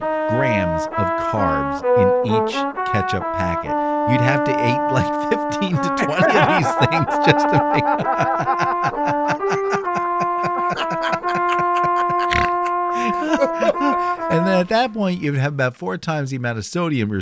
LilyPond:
\new Staff \with { instrumentName = "trombone" } { \time 4/4 \tempo 4 = 131 dis'2 e'4 cis'4 | b4 a8 cis'8 fis'4 e'4 | d'1~ | d'8 cis'4 fis'4 e'4 d'8~ |
d'4. e'4 f'4 d'8~ | d'8 g'4 f'2 e'8~ | e'8 f'2.~ f'8~ | f'4 e'4 f'4 e'4 | }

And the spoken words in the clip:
grams of carbs in each ketchup packet you'd have to eat like 15 to 20 of these things just to make and then at that point, you'd have about four times the amount of sodium you're